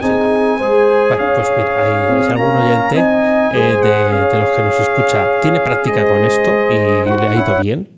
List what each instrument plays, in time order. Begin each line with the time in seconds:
0.00 tuba C4, trombone D#4, horn G#4, trumpet G#5
0.58 tuba G#3, trombone G#4, horn C5
1.16 tuba C#4, horn C#5, trumpet F5
2.08 tuba C4
2.35 tuba A#3, trombone C#4, horn F5, trumpet A#5
2.93 tuba C4, trombone D#4, horn D#5, trumpet G#5
3.53 tuba G#3, trombone G#4, horn C5
3.82 trumpet F#5
4.12 tuba C#4, horn C#5, trumpet F5
5.86 tuba G#3, horn C5, trumpet D#5
7.05 tuba D#4, trombone F#4, trumpet F#5
7.35 tuba C#4, trombone E4, horn C#5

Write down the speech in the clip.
he sido capaz. Bueno, pues mira, hay, si algún oyente eh, de, de los que nos escucha tiene práctica con esto y le ha ido bien,